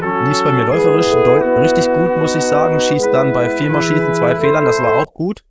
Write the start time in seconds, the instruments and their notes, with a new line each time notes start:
0.00 tuba F#3, trombone C#4, horn F#4, trumpet A4
0.71 tuba G#3, trombone B3, horn E4, trumpet G#4
1.09 tuba A3
1.40 tuba B3, trumpet F#4
2.10 horn D#4
2.97 tuba G#3, horn E4, trumpet B4
3.68 tuba E3, trombone E4, horn G#4
4.37 tuba A3, horn A4, trumpet C5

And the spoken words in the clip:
lief es bei mir läuferisch richtig gut, muss ich sagen. Schießt dann bei viermal Schießen zwei Fehlern, das war auch gut.